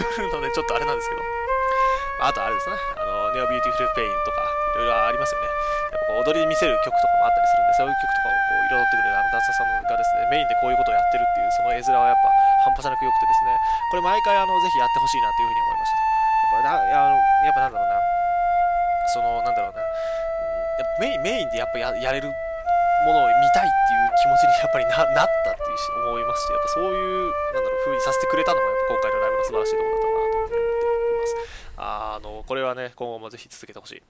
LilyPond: \new Staff \with { instrumentName = "flute" } { \time 4/4 \tempo 4 = 61 ais'4. c''8 cis''4 dis''4 | d''2 dis''4 f''4 | g''2 f''2 | g''4 a''4 ais''2 |
a''4 g''4 f''2 | e''2. f''4 | g''8 f''8 e''4 d''2 | c''2 a'4 ais'4 | }